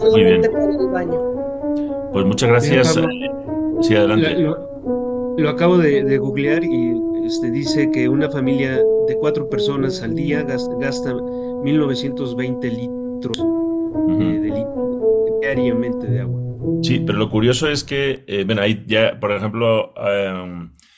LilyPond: \new Staff \with { instrumentName = "tuba" } { \time 4/4 \tempo 4 = 112 a4 d'8 c'8 b8 cis'8 d'8 cis'8 | b8 ais8 b4 cis'8 dis'8 e'4 | cis'4 b2 gis4 | e'2~ e'16 dis'4 cis'8 b16~ |
b16 a4. gis8 fis8 e8 b8.~ | b1~ | b4 e'4 dis'4 cis'8 b8 | a4 b4 b,4 e4 | }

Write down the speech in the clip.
Muy solamente bien. para el baño. Pues muchas gracias. Pablo, Sí, la- adelante. lo, lo acabo de, de googlear y este, dice que una familia de cuatro personas al día gas- gasta 1920 litros eh, de li- diariamente de agua. Sí, pero lo curioso es que, eh, bueno, ahí ya, por ejemplo, eh,